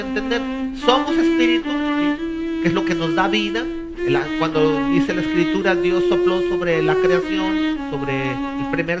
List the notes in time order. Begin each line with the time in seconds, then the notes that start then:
0.00 C4
0.81 D4
1.07 E4
1.64 D4
2.18 E4
3.97 F4
4.23 D#4
4.52 C#4
5.07 D#4
5.60 F4
6.71 F#4
7.22 D#4
7.76 C#4